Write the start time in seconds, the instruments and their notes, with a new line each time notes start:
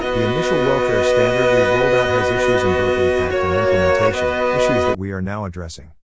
0.00 cello B3 F#4, violin B4 D#5
3.30 cello A#3, violin C#5
4.12 cello B3, violin B4 D#5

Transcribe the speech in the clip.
The initial welfare standard we rolled out has issues in both impact and implementation, issues that we are now addressing.